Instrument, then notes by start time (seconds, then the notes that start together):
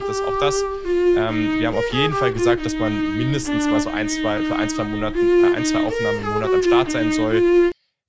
viola
0.00 G4
0.84 F4
1.29 D#4
1.73 A#4
1.92 G#4
2.12 G4
2.37 F4
2.57 D#4
3.46 D4
3.86 D#4
5.14 F4
5.56 D#4
5.90 A#4
6.22 G#4
6.43 F#4
6.63 F4
6.86 D#4
7.31 F4